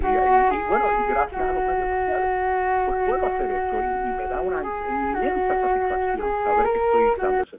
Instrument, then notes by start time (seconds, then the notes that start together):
flute
0.02 F#4
0.50 G#4
1.31 F#4
4.62 G#4
5.14 F#4
6.18 G#4
6.64 A#4
7.17 F#4